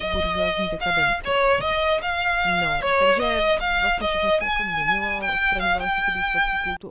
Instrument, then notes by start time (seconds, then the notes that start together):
violin
0.00 D#5
0.80 F5
1.24 C#5
1.61 D#5
2.02 F5
2.81 C#5
3.19 D#5
3.59 F5
4.00 D#5
4.40 G#5
5.21 G5
5.59 F5
5.79 G5